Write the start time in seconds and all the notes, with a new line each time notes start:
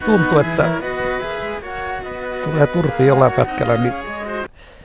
0.00 B3 D#4 F#4 B4
0.39 E3 E4 G#4
0.61 A#4 C#5
0.79 B3 F#4 B4 D#5
1.19 A#3 G#4 E5
1.41 G#3
1.59 A#3 F#4 C#5 F#5
2.02 B3 B4 D#5
2.84 A#3 G#4 F5
3.04 G#3
3.22 A#3 F#4 C#5 F#5
3.43 C4 D#4 D#5
3.62 C#4 F4 F5
3.77 F#4 G#4
3.89 C#5
4.06 G#3 D#5
4.24 F#4 C5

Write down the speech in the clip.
tuntuu, että tulee turpi jollain pätkällä, niin